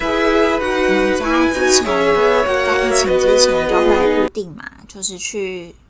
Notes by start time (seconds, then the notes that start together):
0.00 E4 G#4 B4 E5
0.59 D#4 F#4 F#5
1.21 E4 G#5
1.53 D#4 F#4
1.82 C#4 G#4 C#5 E5
2.14 B3
2.44 A#3 F#4 F#5
2.90 E5
3.06 B3 B4 D#5
3.67 F4 G#4
4.00 D#4